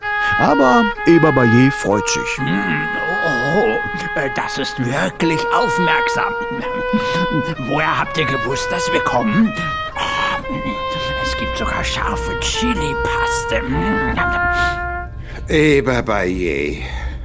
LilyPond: \new Staff \with { instrumentName = "oboe" } { \time 4/4 \tempo 4 = 127 gis'4 ais'4 gis'2 | ais'4 gis'2.~ | gis'2. ais'4~ | ais'2 b'2 |
dis''4 cis''4 b'4. cis''8 | dis''4 cis''4 c''2~ | c''4. ais'4 a'8 ais'4~ | ais'4 a'4 f'2 | }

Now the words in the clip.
Aber Eber Bayer freut sich. Mm, oh, das ist wirklich aufmerksam. Woher habt ihr gewusst, dass wir kommen? Es gibt sogar scharfe Chili-Paste. Eber Bayer,